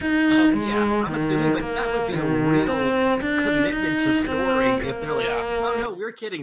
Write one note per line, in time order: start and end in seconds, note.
0.00 0.53 D#4
0.53 1.06 G#3
1.06 1.59 D#3
1.59 2.12 A#3
2.14 2.67 D#3
2.67 3.20 C4
3.21 3.70 D4
3.70 4.23 D#4
4.26 4.80 C4
4.82 5.86 A#3